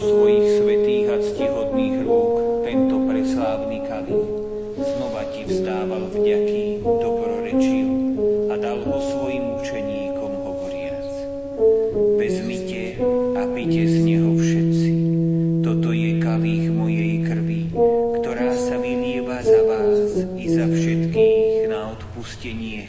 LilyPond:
\new Staff \with { instrumentName = "tuba" } { \time 4/4 \tempo 4 = 88 gis2 cis'8 c'8 ais4 | c'4 cis'4 gis4 cis'4 | fis4 gis4 ais4 c'4 | gis4 cis'2.~ |
cis'4 a8 gis8 fis4 b4 | e1~ | e2 ais4 b4~ | b8 a8 gis8 fis8 e4 a4 | }